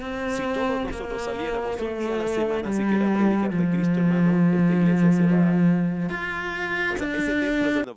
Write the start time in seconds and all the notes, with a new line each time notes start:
0.00 C4
0.91 A#3
1.77 A3
2.64 G3
3.50 F3
6.09 F4
6.98 D4